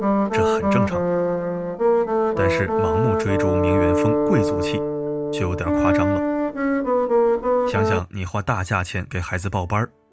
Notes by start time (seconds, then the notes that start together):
0.00 G3
0.29 A3
0.61 G3
0.89 F3
1.78 A#3
2.05 A3
2.34 E3
2.66 A3
3.25 D3
5.64 D4
6.54 C#4
6.83 B3
7.08 A#3
7.42 B3
7.72 A3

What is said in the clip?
这很正常。但是盲目追逐名媛风、贵族气，就有点夸张了。想想你花大价钱给孩子报班，